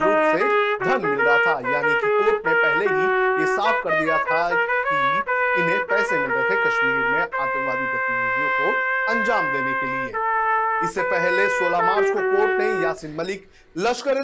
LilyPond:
\new Staff \with { instrumentName = "trumpet" } { \time 4/4 \tempo 4 = 148 dis'4 gis'4 fis'8 gis'8 ais'4 | b'8 ais'8 gis'4 ais'4 fis'4~ | fis'4 b'8 dis''8 cis''8 b'8 ais'8 b'8 | cis''4 b'4. ais'8 b'8 ais'8~ |
ais'2 c''2~ | c''1~ | c''4 a'2 b'4~ | b'4 a'8 g'8 fis'2 | }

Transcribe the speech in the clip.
रूप से धन मिल रहा था। यानी कि कोर्ट ने पहले ही यह साफ़ कर दिया था कि इन्हें पैसे मिल रहे थे कश्मीर में आतंकवादी गतिविधियों को अंजाम देने के लिए। इससे पहले 16 मार्च को कोर्ट ने यासिन मलिक, लश्कर